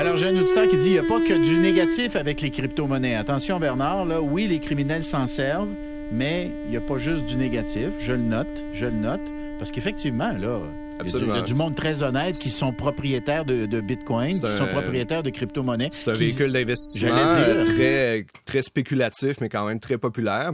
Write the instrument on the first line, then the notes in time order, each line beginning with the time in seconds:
viola
0.00 F#4
1.00 E4
2.02 D4
17.00 E4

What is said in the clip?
Alors, j'ai un auditeur qui dit il n'y a pas que du négatif avec les crypto-monnaies. Attention, Bernard, là, oui, les criminels s'en servent, mais il n'y a pas juste du négatif. Je le note, je le note, parce qu'effectivement, là. Il y, a du, il y a Absolument. du monde très honnête qui sont propriétaires de, de Bitcoin, qui sont propriétaires de crypto-monnaies. C'est un qui- véhicule d'investissement euh, très, très spéculatif, mais quand même très populaire.